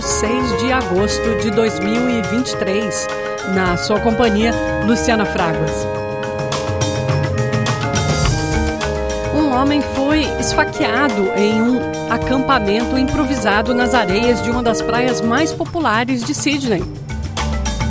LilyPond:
<<
  \new Staff \with { instrumentName = "trumpet" } { \time 4/4 \tempo 4 = 123 cis''2 dis''4 f''4~ | f''4 dis''2 f''4 | g''4 gis''4 g''4 gis''4~ | gis''2. dis''4 |
f''4 g''4 gis''2~ | gis''4 g''4 f''2 | g''1 | f''2 dis''2 | }
  \new Staff \with { instrumentName = "horn" } { \time 4/4 gis'4 ais'4 c''4 cis''4~ | cis''4 c''2 cis''4~ | cis''4 c''4 ais'4 c''4~ | c''1 |
cis''8 c''8 ais'4 c''2~ | c''4 g'4 c''4 ais'4~ | ais'2. c''4~ | c''4 ais'8 gis'8 g'2 | }
  \new Staff \with { instrumentName = "trombone" } { \time 4/4 f'4. fis'8 gis'2~ | gis'1 | ais'4 dis'2.~ | dis'2. gis'4~ |
gis'4 dis'2.~ | dis'2. d'4 | dis'1~ | dis'4 d'4 ais2 | }
  \new Staff \with { instrumentName = "tuba" } { \time 4/4 cis'8 c'8 ais4 gis4 cis8 dis8 | f8 fis8 gis2 cis'4 | ais4 dis'4 dis4 gis4~ | gis1 |
cis'4 dis'4 gis2~ | gis4 ais4 gis4 ais4 | dis2 dis'8 d'8 c'8 ais8 | gis4 ais4 dis2 | }
>>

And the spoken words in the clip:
6 de agosto de 2023. Na sua companhia, Luciana Fraguas. Um homem foi esfaqueado em um acampamento improvisado nas areias de uma das praias mais populares de Sydney.